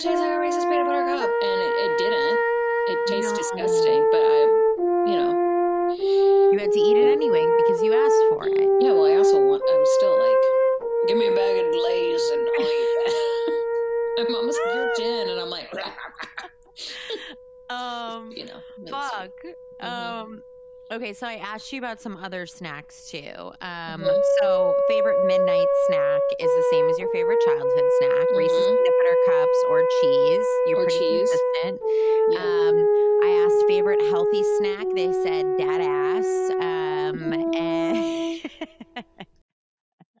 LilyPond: \new Staff \with { instrumentName = "horn" } { \time 4/4 \tempo 4 = 50 f'4 ais'2 a'4 | f'4 g'8 gis'8 ais'8 a'8 g'4 | c''4 ais'2.~ | ais'4 b'2.~ |
b'1 | cis''2 b'8 ais'8 b'4~ | b'2~ b'8 a'8 gis'4~ | gis'4 fis'2 e'4 | }